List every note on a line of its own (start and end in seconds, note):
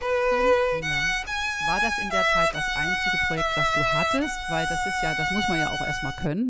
0.01 0.82 B4
0.82 1.24 F#5
1.26 2.10 G#5
2.10 2.52 E5
2.54 3.36 F#5
3.36 4.20 E5
4.21 6.27 F#5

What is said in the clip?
fünf. Ja. War das in der Zeit das einzige Projekt, was du hattest? Weil das ist ja, das muss man ja auch erstmal können.